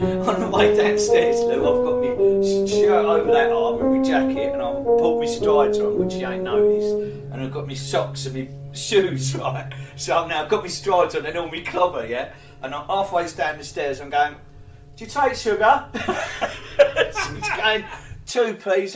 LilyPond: \new Staff \with { instrumentName = "tuba" } { \time 4/4 \tempo 4 = 111 fis4 gis4 ais4 b4 | g4 gis4 ais4 c'4 | cis'4 ais4 gis4 fis4 | gis4 cis2.~ |
cis1~ | cis1~ | cis1~ | cis1 | }